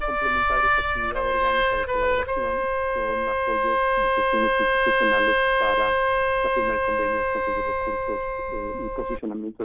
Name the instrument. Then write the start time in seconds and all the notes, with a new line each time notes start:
oboe
0.00 D5
1.14 C5
1.87 B4
2.27 C5